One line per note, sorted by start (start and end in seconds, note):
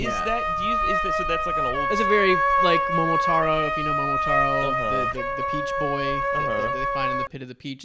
0.04 1.73 D#5
1.73 3.42 C#5
3.42 5.13 D#5
5.16 7.27 C#5